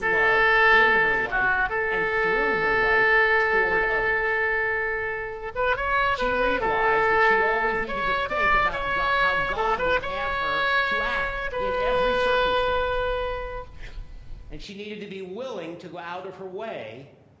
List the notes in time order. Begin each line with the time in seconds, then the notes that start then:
0.01 A4
1.30 F#4
1.69 A4
5.55 B4
5.76 C#5
6.18 B4
6.60 A4
7.87 C#5
8.29 D5
8.72 C#5
9.56 A4
9.78 B4
10.02 C#5
11.52 B4